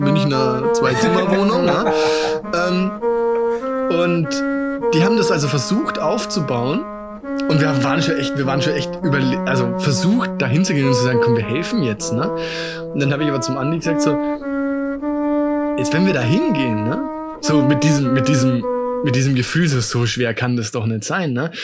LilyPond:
\new Staff \with { instrumentName = "bassoon" } { \time 4/4 \tempo 4 = 100 g8 a8 ais8 a8 g8 f8 dis4 | gis4 ais4 c'4 cis'4 | ais4 gis2. | cis'2 f4 fis4~ |
fis2 b8 ais8 gis4 | e2 e'4 d'4 | cis'4 d'2 dis'4~ | dis'4 d'4 c'4 b4 | }